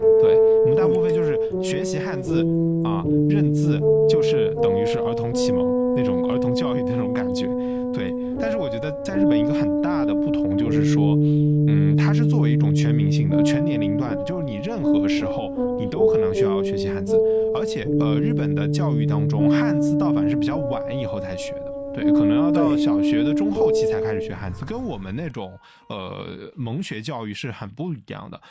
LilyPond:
\new Staff \with { instrumentName = "tuba" } { \time 4/4 \tempo 4 = 79 a2 fis4 e4 | d4 a4 ais4 b4~ | b2. cis'4 | d'2 d2~ |
d4. d'4 cis'4 d'8 | cis'8 b8 a8 g4 a4 d8~ | d4. d'4. cis'4~ | cis'4 d'2 a4 | }